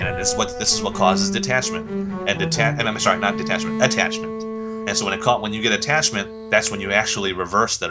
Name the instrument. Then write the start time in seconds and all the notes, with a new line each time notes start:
double bass
0.01 B3
0.71 A3
0.92 G3
1.63 A3
1.86 G3
2.10 F#3
2.34 E3
2.54 D3
2.81 A3